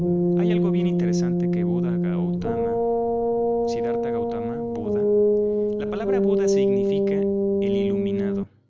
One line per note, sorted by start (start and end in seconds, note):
0.00 2.40 F3
2.44 4.84 A#3
4.84 6.03 G#3
6.03 8.43 G3